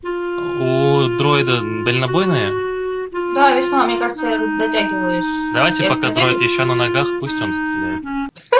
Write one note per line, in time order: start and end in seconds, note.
0.03 2.05 F4
2.05 3.08 F#4
3.12 4.14 F4
4.14 6.19 D#4
6.19 7.23 F4
7.23 8.01 D#4
8.02 8.28 C#4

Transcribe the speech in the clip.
У дроида дальнобойная? Да, весьма, мне кажется, я дотягиваюсь. Давайте, Я пока дроид еще на ногах, пусть он стреляет.